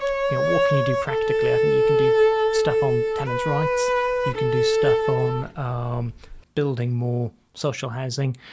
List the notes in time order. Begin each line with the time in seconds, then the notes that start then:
0.00 C#5
1.07 A4
3.25 B4
4.34 A4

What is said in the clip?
you know, what can you do practically? I think you can do stuff on tenants' rights. You can do stuff on um, building more social housing,